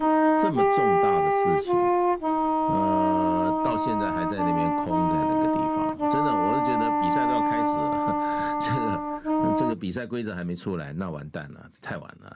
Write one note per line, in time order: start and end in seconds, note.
0.00 0.51 D#4
0.54 1.62 G4
1.63 2.17 F4
2.18 4.34 D#4
4.34 4.86 D4
4.86 5.94 D#4
5.95 9.20 D4
9.21 9.74 D#4